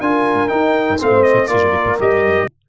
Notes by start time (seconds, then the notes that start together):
0.00 D4 F4 A#4 G#5
0.48 D#4 G5
0.99 A3 C4 C5 F5
1.22 D#5
1.47 A#3 F4 A#4 D5
1.99 G3 G4 D#5